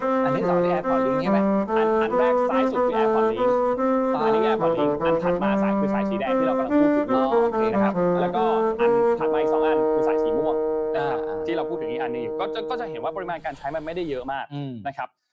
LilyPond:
\new Staff \with { instrumentName = "bassoon" } { \time 4/4 \tempo 4 = 144 c'4 f4 c'4 g4 | a4 b4 c'8 b8 a4 | b4 c'4 a4 e8 d8 | e8 f8 g2 c'4 |
d'4 c'8 ais8 a8 g8 f4 | a4 ais4 dis2~ | dis1~ | dis1 | }